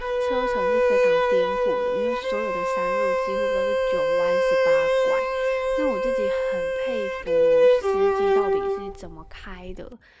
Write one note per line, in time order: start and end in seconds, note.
0.00 2.22 B4
2.22 7.22 C5
7.26 7.80 B4
7.80 8.91 G4